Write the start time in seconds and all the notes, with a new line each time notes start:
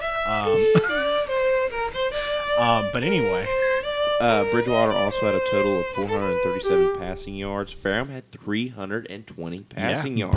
0.00 E5
0.44 A4
0.89 D5
1.27 C5
1.70 A#4
1.93 C5
2.11 D5
3.01 A#4
3.44 C5
3.83 D5
4.28 A#4
4.67 D#5
4.90 D5
5.10 C5
5.93 B4
6.08 A4
6.20 B4
6.62 G4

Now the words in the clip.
Um, um, but anyway, Uh, Bridgewater also had a total of 437 passing yards. Ferrum had 320 passing yeah, yards.